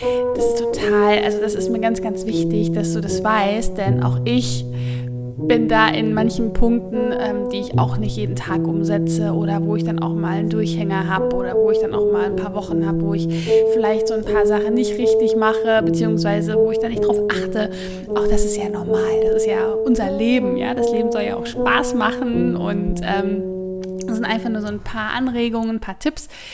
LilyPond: \new Staff \with { instrumentName = "tuba" } { \time 4/4 \tempo 4 = 78 b8 ais8 gis4 fis4 e4 | fis4 b,2 dis4 | fis4 b4 b,4 e4~ | e2~ e8 b8 a8 gis8 |
fis8 e4 a4 gis4 a8~ | a8 e4 a8 gis8 fis4 gis8~ | gis8 a4. cis'8 b8 ais4 | b4 f4 fis2 | }